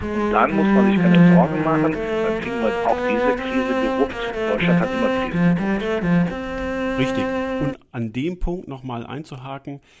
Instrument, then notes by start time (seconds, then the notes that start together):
cello
0.00 G#3
0.51 G3
0.96 F3
1.44 D#3
1.94 A3
2.43 A#3
2.89 B3
3.38 C4
4.10 A#3
4.34 A3
4.60 F3
4.83 C4
5.32 F3
5.58 G3
5.80 A3
6.02 F3
6.30 C4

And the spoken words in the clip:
Und dann muss man sich keine Sorgen machen, dann kriegen wir auch diese Krise gewuppt. Deutschland hat immer Krisen gewuppt. Richtig. Und an dem Punkt nochmal einzuhaken,